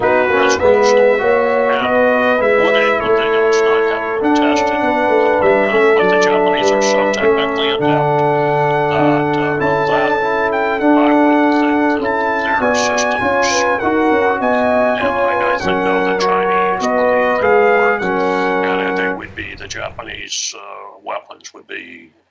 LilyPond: <<
  \new Staff \with { instrumentName = "trumpet" } { \time 4/4 \tempo 4 = 100 b'4 e''2 dis''4 | e''4 cis''2 fis''4~ | fis''4 e''4 d''8 e''4.~ | e''4 fis''2. |
a''4. g''8 fis''2 | a''4 gis''2 fis''4 | gis''2 fis''4 cis''4 | dis''4 f''4 fis''2 | }
  \new Staff \with { instrumentName = "horn" } { \time 4/4 fis'4 b'4 cis''4 b'4~ | b'4 a'2. | b'4. a'4. b'4 | a'1~ |
a'1~ | a'4 d''4 cis''8 b'8 ais'4 | dis''4 cis''8 b'8 ais'2 | b'2 ais'2 | }
  \new Staff \with { instrumentName = "trombone" } { \time 4/4 dis'8 cis'8 b4 fis'2 | e'2. d'4~ | d'4. cis'8 d'2 | cis'4 d'2. |
e'8 d'8 e'4 d'2 | e'4 fis'4 f'4 fis'4~ | fis'4 f'4 cis'4 fis'4~ | fis'4 gis'4 cis'2 | }
  \new Staff \with { instrumentName = "tuba" } { \time 4/4 b8 ais8 gis4 ais4 b4 | gis4 a2 d'8 cis'8 | b8 a8 g8 a8 fis4 g4 | a4 d2 d'4 |
cis'2 d'2 | cis'4 b4 cis'4 dis'8 cis'8 | b4 cis'4 fis2 | b4 gis4 fis2 | }
>>